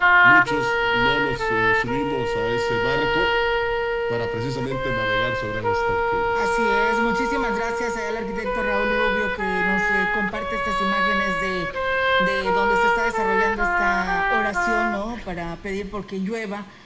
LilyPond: \new Staff \with { instrumentName = "oboe" } { \time 4/4 \tempo 4 = 128 f'4 ais'2 a'4 | ais'1~ | ais'2 c''2 | ais'1~ |
ais'2 b'2 | gis'2 cis''2~ | cis''4 c''4. ais'4. | a'4 f'4 g'4 f'4 | }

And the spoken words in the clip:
muchos no nos eh, subimos a ese barco para precisamente navegar sobre aguas tranquilas. Así es, muchísimas gracias al arquitecto Raúl Rubio que nos eh, comparte estas imágenes de, de donde se está desarrollando esta oración, ¿no? Para pedir porque llueva